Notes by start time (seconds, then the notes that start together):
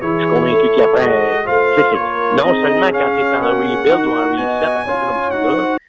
0.00 E3 E4 G#4 C#5
0.48 A3 A4
0.98 G#3 F#4 D#5
1.45 A3 F4 C5 F5
1.94 A#3 A#4 C#5
2.41 C4 D#4 G#4 D#5
2.90 C#4 F5
3.41 A#3 F#4 F#5
3.64 G#4
3.89 D#4 F#4 A#4
4.36 B3 D#5 G#5
4.83 C#4 F4 C#5
5.31 D#4 F#4 F#5
5.55 C5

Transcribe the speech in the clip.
je suis convaincu qu'il apprend. Euh, c'est non seulement quand tu es en rebuild ou en reset, appelle ça comme tu voudras,